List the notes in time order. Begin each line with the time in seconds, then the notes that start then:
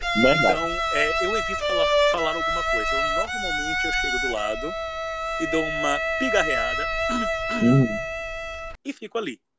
0.01 F5
0.55 E5
1.60 D5
2.17 E5
3.26 F#5
4.36 E5